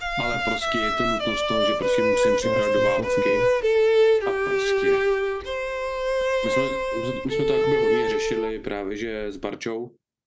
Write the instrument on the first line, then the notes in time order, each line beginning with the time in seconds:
violin
0.00 F5
0.60 E5
1.20 D5
1.80 B4
2.41 C5
3.02 B4
3.62 A4
4.20 G4
5.44 C5
7.29 A4